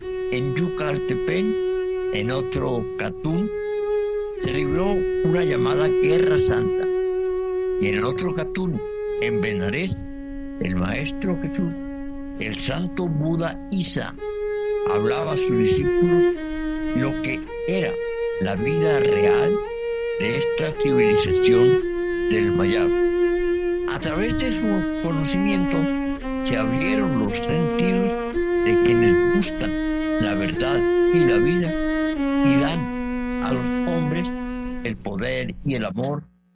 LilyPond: \new Staff \with { instrumentName = "viola" } { \time 4/4 \tempo 4 = 55 fis'2. gis'4 | fis'1 | gis'4 cis'2.~ | cis'4 gis'4 fis'8 f'8 dis'4 |
ais'4 gis'4 ais'4 gis'8 fis'8 | f'2 dis'4 cis'4 | c'4 ais4 f'4 dis'4 | f'4 dis'8 cis'8 b2 | }